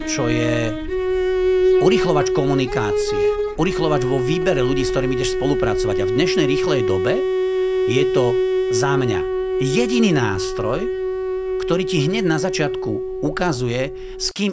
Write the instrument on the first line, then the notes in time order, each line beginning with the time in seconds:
viola
0.00 D#4
0.88 F#4
2.66 G#4
3.59 F#4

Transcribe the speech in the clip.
čo je urychlovač komunikácie, urychlovač vo výbere ľudí, s ktorými ideš spolupracovať. A v dnešnej rýchlej dobe je to za mňa jediný nástroj, ktorý ti hneď na začiatku ukazuje, s kým